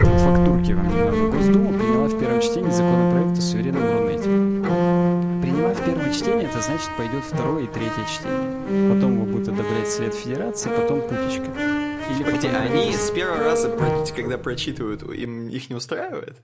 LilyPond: \new Staff \with { instrumentName = "double bass" } { \time 4/4 \tempo 4 = 135 f2 ais8 a8 g4 | a4 ais4 f2~ | f8 ais4 g4 f4.~ | f8 ais8 c'8 d'8 ais8 dis'4.~ |
dis'8 dis4 dis'4 c'4 g8~ | g4. gis2~ gis8 | ais4 c'4 d'4 dis'8 d'8 | c'8 ais8 gis4 ais4 dis4 | }